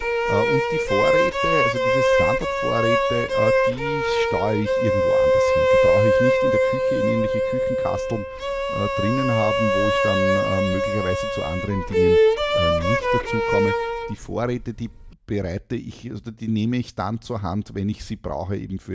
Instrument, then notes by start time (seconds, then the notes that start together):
violin
0.00 A#4
0.87 C5
1.32 C#5
1.74 C5
2.41 C#5
3.28 C5
3.77 A#4
4.64 C5
8.39 C#5
11.69 B4
11.92 A4
12.36 D5
12.81 C#5
13.01 B4
13.25 A#4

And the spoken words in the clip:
Äh, und die Vorräte, also diese Standardvorräte, äh, die steuere ich irgendwo anders hin. Die brauche ich nicht in der Küche, in irgendwelche Küchenkasteln äh, drinnen haben, wo ich dann äh, möglicherweise zu anderen Dingen äh, nicht dazu komme. Die Vorräte, die bereite ich, also die nehme ich dann zur Hand, wenn ich sie brauche, eben für